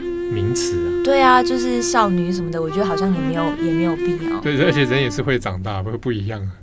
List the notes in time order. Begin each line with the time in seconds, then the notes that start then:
0.00 F4
2.67 G4
3.13 C4
3.34 D4
3.56 E4
3.96 F4
4.20 E4
4.42 D4